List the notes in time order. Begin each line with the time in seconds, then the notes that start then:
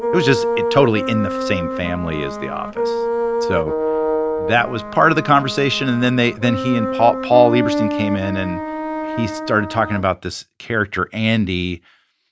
0.00 A#3
0.91 C4
1.82 G#3
2.74 A#3
3.64 D#3
4.56 G#3
6.39 C4
7.30 D4
8.20 D#4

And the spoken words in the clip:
It was just it totally in the same family as The Office. So that was part of the conversation. And then they then he and Paul Paul Lieberstein came in and he started talking about this character Andy,